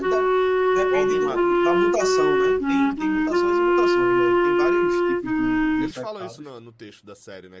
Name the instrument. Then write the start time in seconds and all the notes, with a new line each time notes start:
clarinet
0.00 F#4
1.33 F4
1.97 F#4
2.59 C#4
2.97 D#4
3.30 F4
5.22 D#4